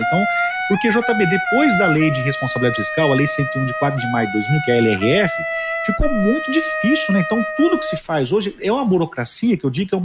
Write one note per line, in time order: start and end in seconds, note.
0.00 0.50 F5
0.50 0.74 F#5
0.74 0.99 G#5
1.01 1.45 F#5
1.45 1.95 F5
1.99 3.97 D#5
3.97 4.97 F#5
5.00 6.00 E5
6.01 8.01 D#5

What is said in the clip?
Então, porque JB, depois da lei de responsabilidade fiscal, a lei 101 de 4 de maio de 2000, que é a LRF, ficou muito difícil, né? Então, tudo que se faz hoje é uma burocracia, que eu digo que é uma